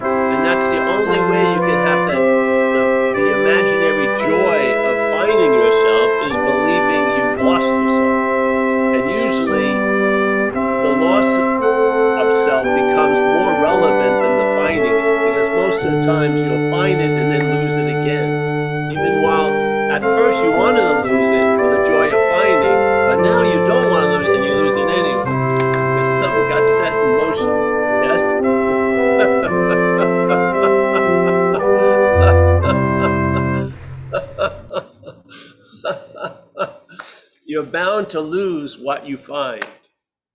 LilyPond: <<
  \new Staff \with { instrumentName = "trumpet" } { \time 4/4 \tempo 4 = 57 c''4. d''8 e''4 d''4 | e''4 c''4 d''4 e''4~ | e''4 d''4 e''4 fis''4 | g''4 fis''8 e''4. fis''4~ |
fis''2 g''4 f''4 | e''8 d''8 e''8 f''8 d''2 | c''2 d''4 e''4 | d''8 e''16 f''16 e''4 d''4 c''4 | }
  \new Staff \with { instrumentName = "horn" } { \time 4/4 g'4 a'8 b'8 c''4 b'4~ | b'4 a'4 g'2~ | g'2. a'4 | g'8. a'16 b'4 a'2~ |
a'2 ais'4 a'4 | g'4 c''2 b'4 | g'4 a'4. g'4. | a'4 g'4. f'8 e'4 | }
  \new Staff \with { instrumentName = "trombone" } { \time 4/4 e'4 f'4 g'2 | e'2 d'4 c'4~ | c'4 g4 c'2 | d'2 cis'4 d'4~ |
d'2. c'8 d'8 | e'4 a'2 g'8 f'8 | e'2 d'4 c'8 b8 | c'2 b4 g4 | }
  \new Staff \with { instrumentName = "tuba" } { \time 4/4 c'4 f4 c'4 g4 | gis4 a4 b4 c'4~ | c'4 b4 c'4 a4 | b4 g4 a4 d4~ |
d2 g4 a8 b8 | c'8 b8 a8 g8 f4 g4 | c4 a4 b4 c'4 | f4 g8 f8 g8 f,8 c4 | }
>>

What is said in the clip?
And that's the only way you can have that the the imaginary joy of finding yourself is believing you've lost yourself. And usually the loss of self becomes more relevant than the finding it because most of the times you'll find it and then lose it again. Even while at first you wanted to lose it for the joy of finding, but now you don't want to lose it and you lose it anyway because something got set in motion. Yes? You're bound to lose what you find.